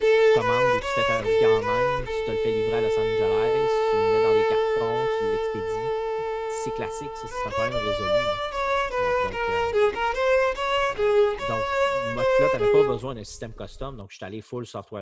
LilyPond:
\new Staff \with { instrumentName = "violin" } { \time 4/4 \tempo 4 = 148 a'4 b'4 cis''4 a'4 | b'4 a'2.~ | a'1~ | a'1~ |
a'2 b'8 cis''8 d''4~ | d''4 cis''4 b'4 ais'4 | gis'8 ais'8 c''4 cis''4 gis'4 | cis''2 c''4 gis'4 | }